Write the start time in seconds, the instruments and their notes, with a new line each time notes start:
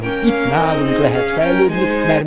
0.00 cello A#3, viola C#4, violin A#4 G5
0.28 violin F5
0.54 cello C4, viola D#4, violin D#5
0.86 violin G#4
1.11 viola C#4, cello C#4, violin F5
1.40 violin A#4 G5
1.67 cello G#3, viola D#4, violin C5 G#5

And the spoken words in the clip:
hogy itt nálunk lehet fejlődni, mert